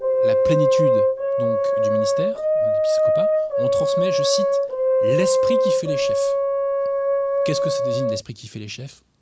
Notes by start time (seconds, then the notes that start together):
0.00 C5
1.17 C#5
2.35 D#5
3.50 C#5
4.68 C5
5.84 C#5